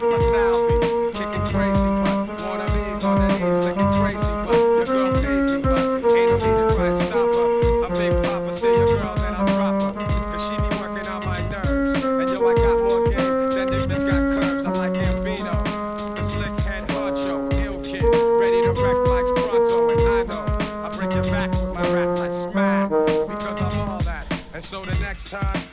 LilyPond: \new Staff \with { instrumentName = "bassoon" } { \time 4/4 \tempo 4 = 80 ais4. gis8 g4 gis4 | g8 f8 g8 gis8 ais8 c'8 cis'8 c'8 | ais8 a8 f8 ais4 f4 ais8 | gis8 g8. gis2~ gis16 cis'8 |
c'8 ais4 c'4 cis'4 fis8~ | fis8 gis2 cis4. | ais4 b4 ais4 gis4 | fis4 f4 g8 dis8 gis4 | }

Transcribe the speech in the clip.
My style be kicking crazy, but wannabes on their knees licking crazy, but your girl pays me, but ain't no need to try and stop her. I'm Big Papa, stay your girl, then I'll drop her. Cause she be working on my nerves. And yo, I got more game than this bitch got curves. I'm like Gambino. The slick head honcho, ill kid, ready to wreck mics pronto, and I know I break your back with my rap like smack because I'm all that. And so the next time